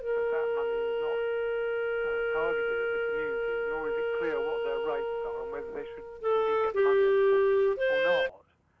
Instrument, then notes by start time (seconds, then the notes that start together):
clarinet
0.00 A#4
6.21 A4
6.73 G4
7.76 C5